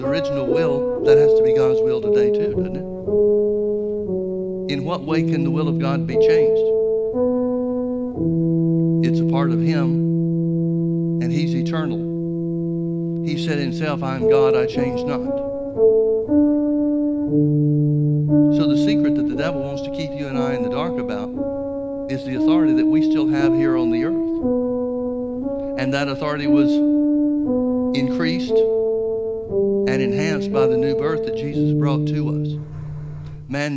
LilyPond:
\new Staff \with { instrumentName = "tuba" } { \time 4/4 \tempo 4 = 59 cis'8 b8 a4 gis8 fis8 gis4 | fis4 e4 a4 b4 | e1~ | e2 a8 b8 cis'8 a8 |
d'4 d4 d'4 cis'4 | b4 cis'4 dis'4 e'4 | b4 cis'4 d'4 b4 | a4 g4 a4 d4 | }